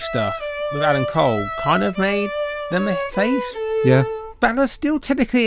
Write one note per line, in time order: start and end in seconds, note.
0.00 0.39 E5
0.39 1.14 D5
1.14 1.93 E5
1.94 2.72 D5
2.72 3.11 C#5
3.13 3.52 B4
3.53 4.32 A4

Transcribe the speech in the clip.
stuff with Adam Cole kind of made them a face. Yeah, Balor's still technically